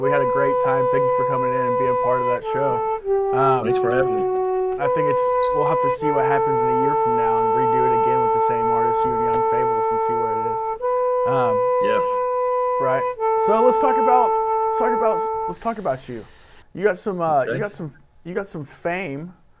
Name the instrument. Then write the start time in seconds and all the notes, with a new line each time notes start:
saxophone
0.00 B4
2.39 A4
3.00 G4
3.59 F#4
4.79 B4
5.97 A4
10.79 B4
13.16 A4